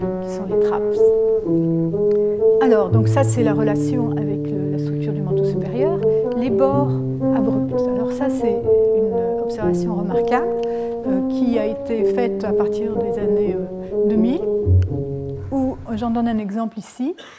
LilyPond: \new Staff \with { instrumentName = "tuba" } { \time 4/4 \tempo 4 = 125 fis4 gis4 a4 e4 | gis4 a4 a,4 d4~ | d2. g8 fis8 | g8 a8 b8 g8 c4 c'4 |
b4 c'8 ais8 a4 ais4 | f4 ais2 c'4 | cis'4 g4 gis4 ais8 gis8 | fis4 gis8 fis8 gis8 fis,8 cis4 | }